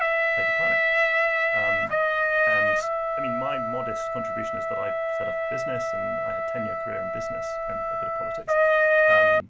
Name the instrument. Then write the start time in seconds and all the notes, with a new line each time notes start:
trumpet
0.00 E5
1.90 D#5
2.81 E5
8.48 D#5